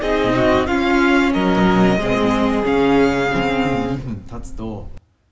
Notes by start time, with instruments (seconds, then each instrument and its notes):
0.00 cello C4, viola D#4, violin G#4 D#5
0.35 violin F#4
0.66 viola C#4, cello C#4, violin F4 F5
1.33 cello F#3, violin A#4 D#5
1.97 cello G#3, viola C4, violin G#4
2.63 cello C#3, viola C#4, violin F5
3.31 viola C4